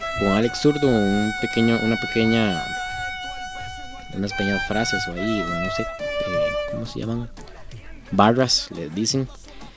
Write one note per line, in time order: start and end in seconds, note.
0.00 0.42 E5
0.42 4.27 F#5
4.30 4.69 G5
4.69 5.12 F#5
5.16 5.99 E5
5.99 6.84 D5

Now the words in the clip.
con Alex Zurdo, un pequeño, una pequeña, unas pequeñas frases o ahí, o no sé, eh, ¿cómo se llaman? Barras, les dicen.